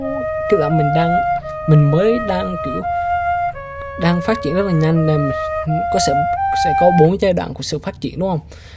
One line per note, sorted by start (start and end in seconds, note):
0.00 0.69 D#5
0.69 1.40 F5
1.41 2.81 D#5
2.81 3.52 F5
3.53 4.94 C#5
4.94 5.64 D#5
5.66 6.36 F5
6.36 7.06 G5